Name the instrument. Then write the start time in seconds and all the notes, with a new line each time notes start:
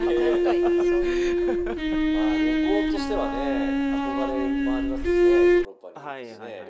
viola
0.00 F4
1.77 D#4
2.95 C#4
5.04 F4